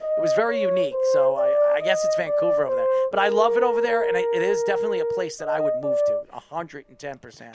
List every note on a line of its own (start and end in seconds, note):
0.00 0.45 D#5
0.45 0.90 C#5
0.91 1.35 C5
1.35 1.80 D5
1.80 2.25 D#5
2.25 2.67 D5
2.67 3.11 C5
3.12 5.36 A#4
5.39 5.82 D#5
5.82 6.27 D5